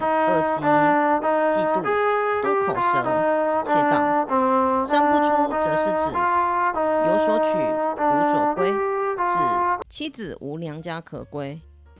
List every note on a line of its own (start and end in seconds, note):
0.00 0.61 D#4
0.62 1.22 D4
1.22 1.83 D#4
1.84 2.44 G#4
2.44 2.74 G4
2.75 3.04 F4
3.04 3.65 D#4
3.65 4.27 D4
4.29 4.88 C4
4.88 5.49 D4
5.51 6.12 D#4
6.13 6.74 F4
6.74 7.96 D#4
7.97 8.56 D4
8.56 9.17 G4
9.17 9.78 F4